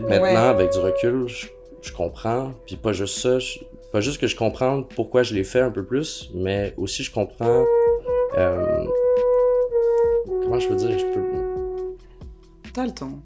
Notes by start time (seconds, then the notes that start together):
0.00 C#5
1.14 B4
7.42 A#4
8.05 B4
8.30 C#5
8.56 D#5
8.85 B4
9.71 A#4
10.27 F#4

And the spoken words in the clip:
Maintenant, avec du recul, je, comprends, puis pas juste ça, pas juste que je comprends pourquoi je l'ai fait un peu plus, mais aussi je comprends. Euh, comment je peux dire Je peux. T'as le temps.